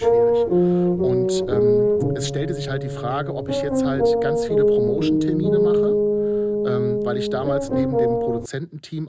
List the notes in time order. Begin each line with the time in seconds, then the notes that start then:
0.01 A#3
0.49 F3
0.98 F#3
1.50 G#3
2.00 C#3
3.48 C#4
3.70 C4
3.99 A#3
4.48 G#3
4.98 D#3
5.42 G#3
7.43 C#4
7.70 C4
7.92 A#3